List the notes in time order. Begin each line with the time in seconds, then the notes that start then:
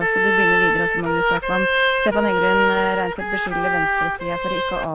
0.00 A4
1.04 A#4
1.42 C5
2.11 A#4
3.18 G#4
3.49 G4
4.19 C5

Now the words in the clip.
også. Du blir med videre også, Magnus Takvam. Stefan Heggelund, Reinfeldt beskylder venstresida for å ikke ha